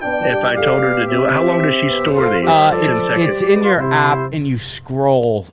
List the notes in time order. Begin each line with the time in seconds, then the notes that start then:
0.00 B3 D4 D5 G5
0.29 G3
0.53 A3 G4 F5
0.83 B3
1.07 C4 C5 E5
1.87 B3
2.14 A3 F4 F5
2.42 G3 G4 E5
2.70 F3 A4 D5
3.21 G3 G4
3.52 B4
3.63 F4
3.77 C3 E4 G4 C5